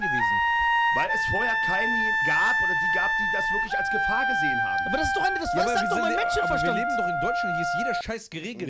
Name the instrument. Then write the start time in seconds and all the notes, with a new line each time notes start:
clarinet
0.00 G#5
0.19 A#5
1.07 A5
3.69 G5
5.42 F5